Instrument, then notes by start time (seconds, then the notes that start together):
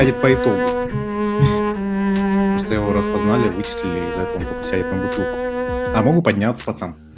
cello
0.01 B3
0.91 G#3
1.75 G3
2.64 G#3
3.51 A#3
4.43 B3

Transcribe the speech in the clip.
Он сядет по итогу. Просто его распознали, вычислили, из-за этого он только сядет на бутылку. А могу подняться, пацан.